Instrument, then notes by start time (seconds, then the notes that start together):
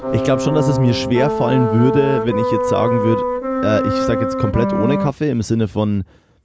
bassoon
0.00 C3
1.13 A3
2.27 B3
3.40 C4
4.52 G3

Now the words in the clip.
ich glaube schon, dass es mir schwer fallen würde, wenn ich jetzt sagen würde, äh, ich sage jetzt komplett ohne Kaffee im Sinne von,